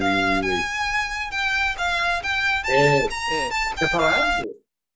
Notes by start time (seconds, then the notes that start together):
0.00 F5
0.42 G#5
1.31 G5
1.77 F5
2.23 G5
2.63 A5
3.10 A#5
3.50 A5
3.76 G5
3.98 F5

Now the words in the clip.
Will, Will aí. É, é. Quer falar,